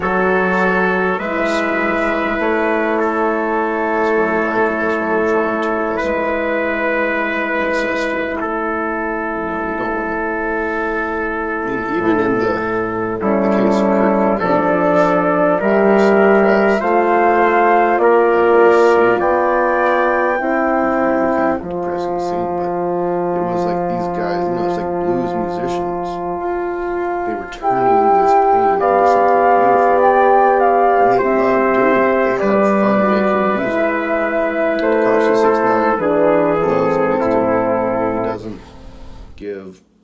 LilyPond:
<<
  \new Staff \with { instrumentName = "flute" } { \time 4/4 \tempo 4 = 50 cis''4 e''4 cis''2~ | cis''4 b'2 cis''4~ | cis''2. a'4 | d''4 e''4 f''4 d''4 |
g''2 a''2~ | a''2. g''4 | f''4 g''8 f''8 e''4 d''4 | e''4 c''4 b'8 a'4. | }
  \new Staff \with { instrumentName = "trumpet" } { \time 4/4 a'4 b'4. a'4.~ | a'4 b'2 a'4~ | a'2. e'4 | a'4 ais'4 c''4 ais'4 |
d''4 c''2.~ | c''1 | d''2 c''4 b'4~ | b'4. a'8 gis'4 e'4 | }
  \new Staff \with { instrumentName = "horn" } { \time 4/4 fis'4 e'2.~ | e'1~ | e'2. cis'4 | d'4 g'4 f'2~ |
f'4 e'4 f'2~ | f'2. g'4~ | g'2.~ g'8 fis'8 | e'2 d'8 c'4. | }
  \new Staff \with { instrumentName = "bassoon" } { \time 4/4 fis4 gis4 a2~ | a4 gis2 a4~ | a2 a,4 g4 | f4 g4 a4 ais4 |
b4 c'4 f2~ | f2 f'4 e'4 | b2 c'4 g4 | gis4 a4 e4 a,4 | }
>>